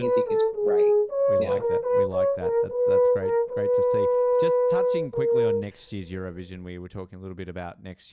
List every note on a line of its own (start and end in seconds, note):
0.00 0.26 B4
0.26 0.53 A4
0.53 1.07 G#4
1.09 1.46 C#5
1.46 1.59 B4
1.60 1.83 A#4
1.83 2.10 B4
2.11 2.38 C#5
2.41 2.68 A#4
2.69 3.21 B4
3.21 3.48 A#4
3.48 5.10 B4
5.13 5.67 A#4